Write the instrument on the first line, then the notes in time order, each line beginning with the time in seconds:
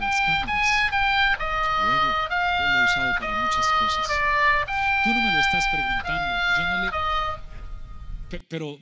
oboe
0.00 G5
0.47 G#5
0.91 G5
1.39 D#5
2.29 F5
3.21 D#5
4.08 D5
4.67 G5
6.04 F5
6.91 D#5